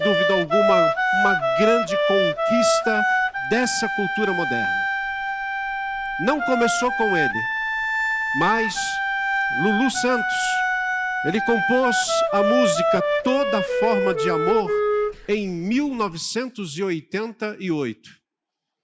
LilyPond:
\new Staff \with { instrumentName = "clarinet" } { \time 4/4 \tempo 4 = 127 d''4 e''4 fis''4 e''4 | d''4 e''4 fis''4 g''4~ | g''1~ | g''4. f''4 g''4 a''8~ |
a''2~ a''8 g''4.~ | g''4 fis''2. | g''4 fis''8 e''8 d''4 e''8 d''8 | cis''4 b'4 a'4 gis'4 | }